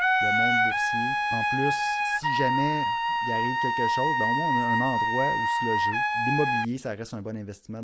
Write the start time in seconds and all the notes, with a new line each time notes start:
0.00 F#5
0.71 G#5
2.23 A#5
5.92 G#5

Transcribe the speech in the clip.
le monde boursier. En plus, si jamais il arrive quelque chose, ben au moins on a un endroit où se loger. L'immobilier, ça reste un bon investissement.